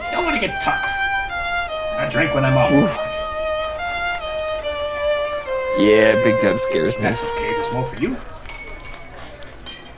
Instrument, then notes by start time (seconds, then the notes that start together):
violin
0.00 F5
0.47 G5
1.29 F5
1.68 D#5
2.12 D5
2.94 D#5
3.78 F5
4.19 D#5
4.62 D5
5.45 C5
7.10 A#4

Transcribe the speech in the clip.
Don't want to get tucked. I drink when I'm off the clock. Yeah, Big Deb scares me. That's okay. There's more for you.